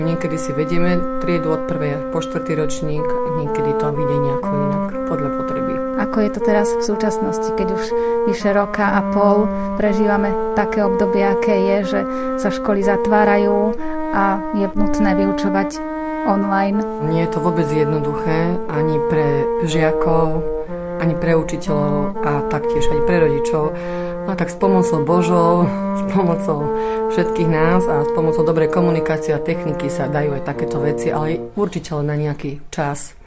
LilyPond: \new Staff \with { instrumentName = "bassoon" } { \time 4/4 \tempo 4 = 61 c'2. b8 a8 | b8 g8 c'4. ais8 a4 | ais8 gis8 g4 a4 ais4 | c'4 ais4 dis'4 d'4 |
dis'4 a2 ais4 | dis4 f4 g8 a8 ais4 | f4 ais8 a8 g4 a4 | ais4 dis4 f4 ais,4 | }